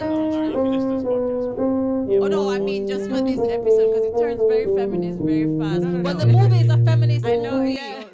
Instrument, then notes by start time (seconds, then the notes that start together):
tuba
0.00 D#4
0.54 C4
1.04 B3
1.57 C4
2.07 G3
3.10 C4
3.37 A#3
3.63 A3
4.13 A#3
4.37 A3
4.64 G3
4.91 F3
5.19 D#3
5.69 F3
6.20 A#2
7.24 A#3
7.49 C4